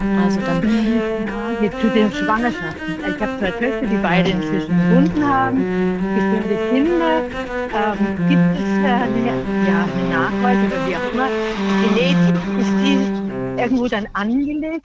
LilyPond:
\new Staff \with { instrumentName = "cello" } { \time 4/4 \tempo 4 = 140 g4 c'8 ais8 a4 ais4 | c'4 d'8 dis'8 f'8 dis'8 d'8 c'8 | ais8 a8 g8 f8 dis4 f4 | ais,4 fis4 g4 a4 |
b4 c'8 b8 a8 g8 f4 | g4 c4 g4 c4 | g4 c'8 b8 a4 g4 | f4 g2 c4 | }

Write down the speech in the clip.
Also dann. Eine Frage zu den Schwangerschaften. Ich habe zwei Töchter, die beide inzwischen gebunden haben, gesunde Kinder. Ähm, gibt es äh, eine, ja, einen Nachweis oder wie auch immer, die Genetik, ist die irgendwo dann angelegt?